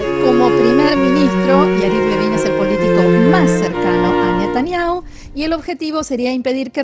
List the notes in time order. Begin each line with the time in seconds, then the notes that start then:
0.00 C#3 F4 G#4 C#5
0.93 F#3 F#4 A#4
1.85 D#3 C5
2.77 F3 F4 A4
3.24 D#4
3.72 A#2 D4 F4 A#4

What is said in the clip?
como primer ministro. Yariv Levin es el político más cercano a Netanyahu y el objetivo sería impedir que